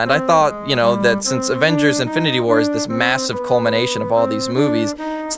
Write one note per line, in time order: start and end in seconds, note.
0.05 0.39 C4
0.39 0.80 G#3
0.81 1.22 G3
1.25 1.66 C4
1.66 2.04 D4
2.04 2.46 D#4
2.47 2.88 D4
2.88 3.29 C4
3.30 4.13 B3
4.14 4.54 C4
4.54 4.96 D4
4.98 5.37 D#4